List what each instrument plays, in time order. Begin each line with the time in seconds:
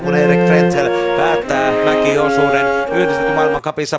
0.00 cello F3, horn F4 A4, clarinet C5
0.72 cello A#3, horn A#4, clarinet C#5
1.42 cello C4, horn D#4 G#4, clarinet D#5
2.15 horn C#4, cello C#4, clarinet F5
2.86 cello A#3, horn A#4, clarinet G5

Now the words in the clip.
kun Erik Frenzel päättää mäkiosuuden yhdistetty maailmankapissa